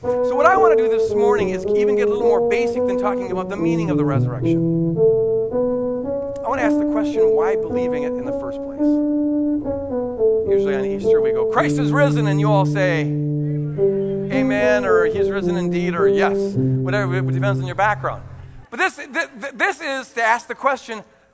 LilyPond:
\new Staff \with { instrumentName = "tuba" } { \time 4/4 \tempo 4 = 109 b4 a4 gis8 fis8 gis4 | ais4 b4 fis8 e8 d8 b,8 | e4 a4 b4 cis'4 | d'4 a4 b4 cis'4 |
d'4. cis'8 b8 a8 g4 | a4 d2.~ | d4 g4 c'8 b8 a8 g8 | f4 g4 c2 | }